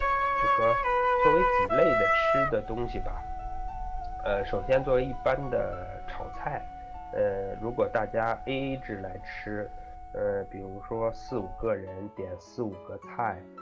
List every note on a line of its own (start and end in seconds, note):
0.00 0.83 C#5
0.83 1.67 B4
1.69 2.48 E5
2.48 11.65 F#5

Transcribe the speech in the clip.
就说作为几类的吃的东西吧。呃，首先作为一般的炒菜，呃，如果大家 A A 制来吃，呃，比如说四五个人点四五个菜。